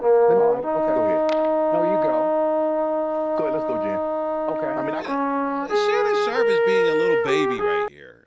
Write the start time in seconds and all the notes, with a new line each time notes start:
0.00 A#3
0.62 D#4
5.07 C#4
5.69 G#4
6.34 A#4
7.26 G4
7.58 G#4